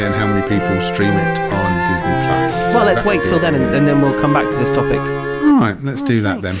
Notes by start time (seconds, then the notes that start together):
0.00 C4 G4 C5 E5
0.48 F3 A4 F5
1.00 E3 G4 G5
1.52 F3 F4 A5
2.00 C3 E4 G5
2.26 A#4
2.51 F3 F4 A4 F5
3.02 A#3 A#4 C#5
3.27 G#3
3.51 G3 D#4 D#5
4.04 G#3 G#4 C5
4.50 C#3 F4 C#5